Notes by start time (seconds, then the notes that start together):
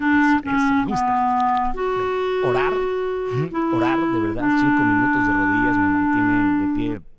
0.00 D4
0.43 C#4
0.87 B3
1.74 F#4
3.51 E4
4.37 D4